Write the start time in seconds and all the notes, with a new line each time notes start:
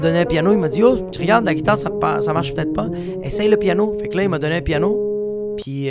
0.00 C#4
0.25 B3
0.49 A#3
0.71 G#3
0.89 F#3
1.18 F3
1.39 D#3
1.63 C#3
1.86 G#3
2.35 C#3
2.56 D#3
2.84 F3
3.05 F#3
3.31 G#3
4.21 C#3
4.71 G#3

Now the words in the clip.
donné un piano. Il m'a dit Oh, tu regardes, la guitare, ça, ça marche peut-être pas. Essaye le piano. Fait que là, il m'a donné un piano. Puis.